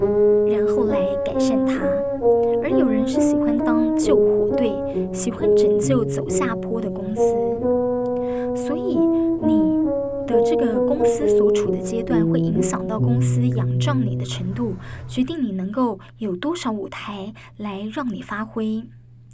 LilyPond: \new Staff \with { instrumentName = "tuba" } { \time 4/4 \tempo 4 = 134 gis2 cis'4 c'4 | cis'4 ais4 c'4 d'4 | dis'4 gis4 cis'4 fis4 | gis4 cis4 fis2 |
ais4 b2. | e'4 dis'4 cis'4 ais4 | b8 ais8 gis4 fis4 e4 | fis4 b,2. | }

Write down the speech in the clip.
然后来改善它。而有人是喜欢当救火队，喜欢拯救走下坡的公司。所以你。的这个公司所处的阶段，会影响到公司仰仗你的程度，决定你能够有多少舞台来让你发挥。